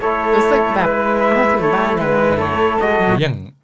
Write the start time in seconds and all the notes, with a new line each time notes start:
0.00 A3 E4 A4 C#5
0.79 G#3 B4
1.20 E5
1.57 A3 A4 C#5
1.98 G#3 B4
2.37 A3 A4 C#5
2.79 G#3 F#4 D#5
2.99 F#3